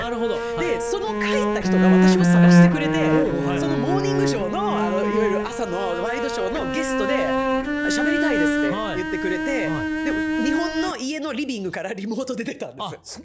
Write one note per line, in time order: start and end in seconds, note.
0.01 1.06 A#3
1.06 1.61 G#3
1.64 2.18 F#3
2.19 2.71 F3
2.71 3.26 D#3
3.28 4.37 C#3
4.37 5.46 G#3
5.46 6.56 A#3
6.57 7.65 C4
7.65 8.72 D4
8.72 10.90 D#4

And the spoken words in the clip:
なるほど。はい。でその書いた人が私を探してくれて、はいはい。そのモーニングショーの,、い、あのいわゆる朝のワイドショーのゲストで喋りたいですってはい。言ってくれて、はい。で日本の家のリビングからリモートで出たんあです。